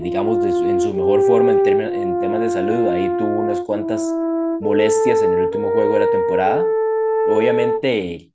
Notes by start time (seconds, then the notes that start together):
0.00 F4
0.92 G4
1.82 F4
3.70 E4
4.62 A4
5.52 A#4
6.43 A4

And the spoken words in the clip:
digamos, en su mejor forma en temas de salud. Ahí tuvo unas cuantas molestias en el último juego de la temporada. Obviamente